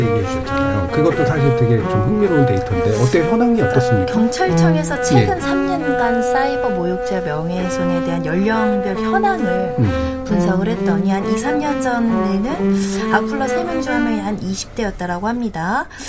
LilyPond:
\new Staff \with { instrumentName = "double bass" } { \time 4/4 \tempo 4 = 134 ais8 c'8 cis'4 ais8 b8 ais4 | fis4 b4 ais8 gis8 ais4 | b2 e4 b4 | cis'4 b2.~ |
b4 c'2 b4 | a4 b4 c'4 f4 | g4 a8 b8 c'4 fis4 | g4 a4 b8 c'8 d'4 | }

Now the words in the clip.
얘기해 주셨잖아요. 그것도 사실 되게 좀 흥미로운 데이터인데 어때요? 현황이 어떻습니까? 경찰청에서 최근 예. 3년간 사이버 모욕죄 명예훼손에 대한 연령별 현황을 음. 분석을 했더니 한 2, 3년 전에는 악플러 3명 중 1명이 한 20대였다라고 합니다.